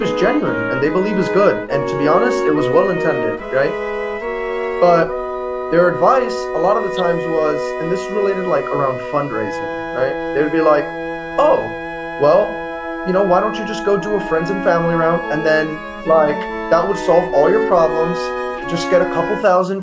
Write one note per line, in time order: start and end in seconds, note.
0.00 1.67 G#3
0.00 0.39 B3
0.00 0.85 D#4
0.00 0.41 G#4
0.39 0.81 C#4
0.39 0.83 A#4
0.83 1.68 D#4
0.83 1.69 G#4
0.83 1.68 B4
1.67 2.52 A#3
1.67 2.53 C#4
1.67 3.38 F#4
1.67 2.54 C#5
2.53 2.95 B3
2.53 2.96 B3
2.53 3.39 D#5
2.95 3.37 A#3
2.95 3.38 D#4
3.38 4.19 G#3
3.38 4.24 G#4
3.38 4.21 B4
3.38 5.08 E5
4.19 5.04 A#3
4.19 9.31 F#4
4.19 5.05 C#5
5.06 9.29 B3
5.06 14.33 B4
5.06 9.30 D#5
9.30 12.68 E3
9.30 16.07 E4
9.30 16.04 G#5
12.68 13.95 E4
13.98 14.35 D#4
14.33 14.77 C#4
14.33 16.87 C#5
14.80 15.21 B3
15.21 15.64 A3
15.64 16.04 G#3
16.04 16.46 F#3
16.04 16.90 A3
16.04 17.73 A5
16.48 16.90 E4
16.89 17.30 D#4
16.89 18.57 F#4
16.89 17.31 B4
17.30 17.73 C#4
17.30 17.74 A4
17.74 18.59 B3
17.74 18.58 D#5
17.74 19.44 G#5
18.57 19.44 C#4
18.57 19.41 F4
18.57 19.03 C#5
19.03 19.44 B4